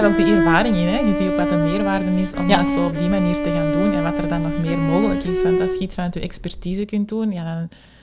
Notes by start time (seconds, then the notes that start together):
0.00 E4
0.58 D4
2.34 C#4
2.94 D4
4.64 C#4
5.25 F#4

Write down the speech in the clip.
daar ook de ervaring in. Hè? Je ziet ook wat de meerwaarde is om Ja. dat zo op die manier te gaan doen en wat er dan nog meer mogelijk is. Want als je iets vanuit je expertise kunt doen, ja, dan